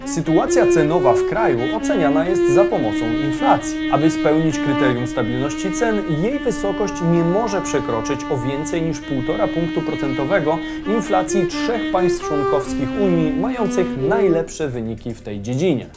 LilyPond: \new Staff \with { instrumentName = "viola" } { \time 4/4 \tempo 4 = 133 cis'8 dis'8 f'4 fis'4 f'8 dis'8 | cis'4 f'4 dis'4. d'8 | dis'2 d'4 dis'4~ | dis'2 d'2~ |
d'1 | dis'1 | d'8 dis'8 f'8 d'8 dis'8 f'8 g'4 | c'2 b4 g4 | }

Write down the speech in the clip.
Sytuacja cenowa w kraju oceniana jest za pomocą pomocą inflacji. Aby spełnić kryterium stabilności cen, jej wysokość nie może przekroczyć o więcej niż 1,5 punktu procentowego inflacji trzech państw członkowskich Unii mających najlepsze wyniki w tej dziedzinie.